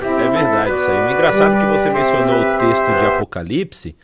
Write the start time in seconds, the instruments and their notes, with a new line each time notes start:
0.00 double bass C4, saxophone E4, trumpet G4, flute E5
0.34 trumpet A4
0.63 double bass B3, saxophone F#4, trumpet B4, flute D5
1.29 double bass G3, saxophone G4
1.91 double bass C4, trumpet C5, flute E5
2.30 trumpet B4
2.58 trumpet C5
2.91 double bass B3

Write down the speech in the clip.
É verdade isso aí. É engraçado que você mencionou o texto de Apocalipse,